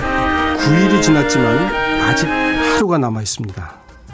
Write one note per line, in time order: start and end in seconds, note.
0.00 0.29 C4
0.00 1.11 D#4
0.00 0.57 G4
0.00 0.58 D#5
0.31 0.59 A#3
0.58 1.14 G#3
0.58 1.14 C5
0.58 1.71 F5
1.11 1.71 A#3
1.11 1.68 D4
1.11 2.29 A#4
1.70 2.81 D#4
1.70 1.99 D#4
1.70 2.24 G5
2.00 2.28 C#4
2.24 2.54 C4
2.24 2.56 G#4
2.24 2.81 G#5
2.54 2.81 A#3
2.54 2.81 A#4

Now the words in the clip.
9일이 지났지만 아직 하루가 남아 있습니다.